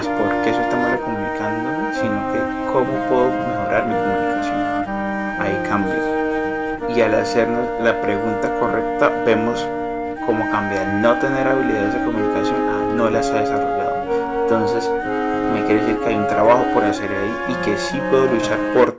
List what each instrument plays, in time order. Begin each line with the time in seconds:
0.00 bassoon D4, cello F4, saxophone A#4, flute F5
0.97 bassoon D#4, cello D#4, flute G5
1.93 bassoon C4, saxophone C5
2.92 bassoon G#3, flute F5
3.89 bassoon A#3, cello D4, saxophone A#4
4.35 bassoon G#3
4.84 bassoon G3, cello D#4, flute G5
5.35 bassoon F3
5.80 bassoon D#3
6.78 bassoon A#3, cello D4, flute F5
10.15 cello D#4, bassoon D#4, flute G5
11.15 bassoon C#4
12.10 bassoon C4, saxophone G#4, flute G#5
13.04 bassoon C#4, cello C#4, flute F5
14.03 bassoon A#3, saxophone A#4, flute F#5
15.00 bassoon C4, cello D#4, saxophone G#4
15.96 cello C#4, bassoon C#4, flute F5
16.46 cello D#4, flute F#5
16.93 cello F4, saxophone C#5, flute G#5
17.45 bassoon F3
17.89 bassoon F#3, cello D#4, saxophone C5
18.39 bassoon G#3